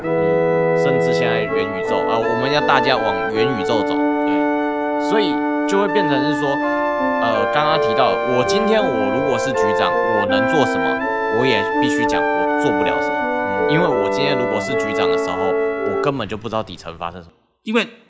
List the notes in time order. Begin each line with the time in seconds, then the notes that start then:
0.00 E3 B3 G#4 E5
1.46 A3 C#4 A4
1.85 B3 D4
2.21 C#4 E4 A5
2.57 B3 D4
2.95 C#4 E4 G5
3.32 A3 C#4 F#5
3.67 D4
5.87 A5
6.59 F4 D5
6.98 C4
7.33 A#3 G5
7.72 A3
8.05 A#3
8.44 G3
8.77 C4 E4 C5
9.17 A#3
9.53 A3 F4 A5
9.91 A#3
10.27 C4 E4 G5
10.63 A#4
11.00 C#4 A4 A5
11.72 D4
12.11 G5
12.47 F#5
12.83 C#4
13.19 B3 B4
13.56 A3
13.90 G3 E5
14.67 A3 C#4 A4
15.77 G4